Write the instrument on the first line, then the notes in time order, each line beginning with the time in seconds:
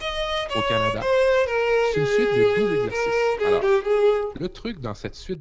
violin
0.00 D#5
0.49 C#5
1.01 C5
1.46 A#4
1.93 G#4
2.90 A#4
3.38 G#4
3.61 G4
3.84 G#4